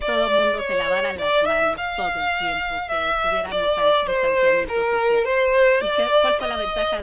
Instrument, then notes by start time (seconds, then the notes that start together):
violin
0.01 D5
0.58 C#5
1.18 D5
1.45 E5
1.77 F5
2.88 E5
3.51 D5
4.06 C5
4.68 A#4
5.24 C5
5.80 D5
6.40 D#5